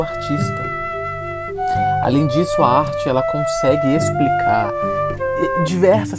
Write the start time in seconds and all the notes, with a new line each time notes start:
0.00 E5
1.54 F#5
2.08 D5
3.11 E5
4.12 F5
4.63 D5
5.18 C5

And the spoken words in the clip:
artista. Além disso, a arte ela consegue explicar diversas